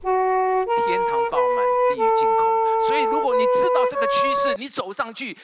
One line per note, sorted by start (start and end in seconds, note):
0.03 0.66 F#4
0.66 1.31 A#4
1.33 1.96 B4
1.96 3.26 A4
3.28 3.91 B4
3.91 4.56 C#5